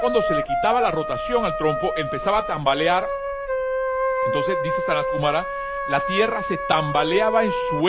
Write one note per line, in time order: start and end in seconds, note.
0.00 0.43 D#5
0.47 0.67 F5
0.67 0.87 F#5
0.87 2.60 D#5
2.64 3.47 C#5
3.47 5.21 C5
5.21 6.94 C#5
6.94 7.81 B4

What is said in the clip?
cuando se le quitaba la rotación al trompo, empezaba a tambalear. Entonces, dice Sanat Kumara, la Tierra se tambaleaba en su